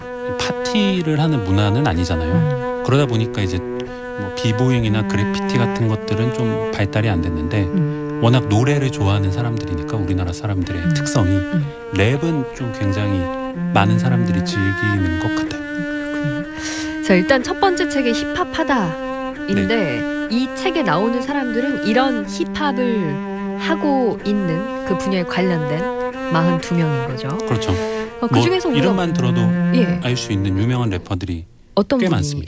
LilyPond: \new Staff \with { instrumentName = "cello" } { \time 4/4 \tempo 4 = 62 b4 ais4 b4 b,4 | b4 g4 a4 d4~ | d2. d'4 | ais4 c'4 f4 f'8 dis'8 |
d'4 dis'4 d'4 c'4 | d'4 c'4 d'4 g4~ | g4 c'4 b4 c'8 ais8 | a4 ais4 f4 ais,4 | }